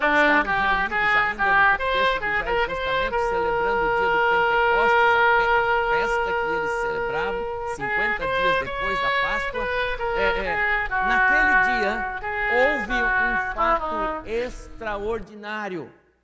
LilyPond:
\new Staff \with { instrumentName = "oboe" } { \time 4/4 \tempo 4 = 135 d'4 g'4 gis'4 g'4 | c''4 gis'8 ais'8 c''4 ais'4~ | ais'1~ | ais'1~ |
ais'4. gis'4 c''4 cis''8~ | cis''4. b'4 ais'4 gis'8~ | gis'8 fis'2. gis'8~ | gis'4 fis'4. e'8 dis'4 | }